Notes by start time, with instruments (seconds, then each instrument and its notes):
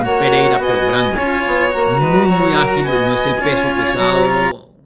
0.00 bassoon A#3, cello F#4, violin C#5, flute F#5
0.57 bassoon B3, violin D#5, flute G#5
1.15 bassoon C#4, cello F4, violin C#5
1.46 bassoon B3
1.69 bassoon A#3, cello F#4, flute A#5
1.99 bassoon G#3, violin B4
2.27 bassoon F#3, violin C#5
2.56 violin A#4
2.83 bassoon B3, violin D#5, flute G#5
3.39 bassoon C#4, cello F4, violin C#5
3.96 bassoon F#3, cello F#4, flute A#5
4.26 cello F4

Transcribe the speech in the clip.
un Pereira, pero grande. Muy, muy ágil. No es el peso pesado,